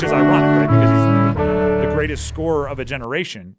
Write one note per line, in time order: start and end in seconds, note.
0.00 0.67 D3
0.00 1.02 A3
0.00 0.69 D4
0.00 0.67 F#4
0.67 1.34 A2
0.67 1.35 C#4
0.67 1.34 E4
1.02 1.34 G3
1.34 2.01 D2
1.34 2.01 F#3
1.34 2.02 A3
1.34 2.04 D4